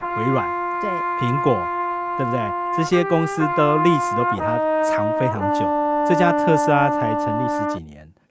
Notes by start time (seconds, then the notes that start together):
0.01 F4
2.91 G4
3.39 F4
4.38 D#4
5.39 D4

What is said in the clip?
微软，对，苹果。对不对？这些公司的历史都比它长非常久。这家特斯拉才成立十几年，